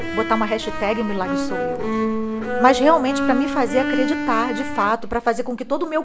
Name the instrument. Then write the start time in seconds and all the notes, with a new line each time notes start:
double bass
0.00 E4
0.60 D#4
1.22 C#4
1.49 B3
1.82 A3
2.43 B3
3.06 C#4
3.68 D4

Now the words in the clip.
botar uma hashtag o milagre sou eu, mas realmente para me fazer acreditar de fato, para fazer com que todo o meu